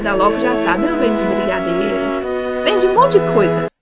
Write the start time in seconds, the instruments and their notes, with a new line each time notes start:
0.00 cello A3, viola E4, clarinet C#5
0.74 cello G#3 B3, clarinet E5
1.45 cello A#3, viola F#4
1.52 cello C#4
2.22 cello B3, clarinet D#5
2.95 cello E3, viola G#4, clarinet E5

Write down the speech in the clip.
da Loco já sabem, eu venho de brigadeiro, venho de um monte de coisa,